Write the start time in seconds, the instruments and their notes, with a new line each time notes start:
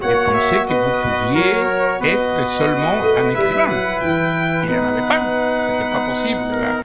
0.00 tuba A#3, trombone F#4, trumpet C#5, violin F#5
0.33 violin E5
0.67 tuba B3, trumpet B4, violin D#5
1.34 tuba F#3, trumpet A#4, violin C#5
1.99 tuba B3, trumpet B4, violin D#5
3.02 tuba A3
3.33 tuba G3, trombone E4, violin E5
3.68 tuba F#3, violin F#5
3.99 tuba E3, violin G5
4.66 tuba B3, trombone D#4, violin F#5
6.51 trumpet A#4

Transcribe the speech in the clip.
penser que vous pourriez être seulement un écrivain. Il n'y en avait pas. Ce n'était pas possible.